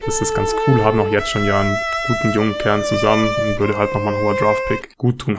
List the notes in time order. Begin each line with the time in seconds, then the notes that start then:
0.01 A4
1.18 E5
2.38 D5
3.61 C5